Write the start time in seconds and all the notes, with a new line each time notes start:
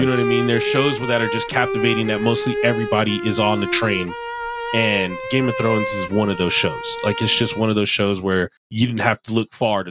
0.00 G4
0.49 G#4
0.98 A#4
1.52 G4
2.04 G#4
3.06 F4
4.07 A#4
5.08 C5
6.10 A#4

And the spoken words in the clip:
You know what I mean? There's shows that are just captivating that mostly everybody is on the train. And Game of Thrones is one of those shows. Like it's just one of those shows where you didn't have to look far to